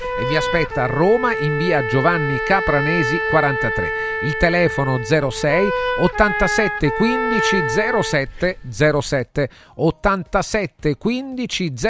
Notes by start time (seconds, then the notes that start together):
0.00 B4
0.70 A4
5.48 B4
6.12 G#4
6.84 A4